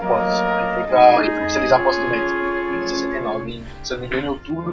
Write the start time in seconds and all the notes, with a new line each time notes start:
0.00 F#3 A#3 A#4 D#5
0.87 G#3 D#4 G#4
1.72 C#3 F4 C#5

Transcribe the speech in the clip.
posse, e foi para oficializar a posse do Médici, em 69, em, se não me engano, em outubro